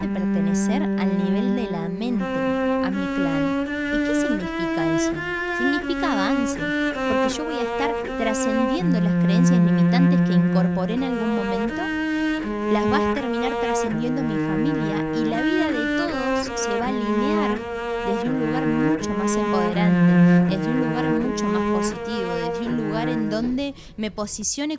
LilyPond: \new Staff \with { instrumentName = "cello" } { \time 4/4 \tempo 4 = 82 g2. c'4 | cis'4 d'4 e'4 f'4 | cis'4 d'8 c'8 ais4 c'4 | f2. ais4 |
dis'4 gis4 ais4 dis4~ | dis4 dis'8 d'8 c'8 ais8 gis4 | ais4 dis4 gis4 f4 | dis4 gis4 ais4 dis4 | }